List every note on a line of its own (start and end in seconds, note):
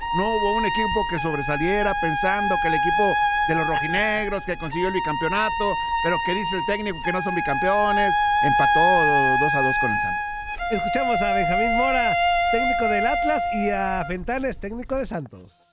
0.00 1.17 A#5
1.17 4.70 G#5
4.71 7.04 A#5
7.04 10.57 G#5
10.58 14.11 F5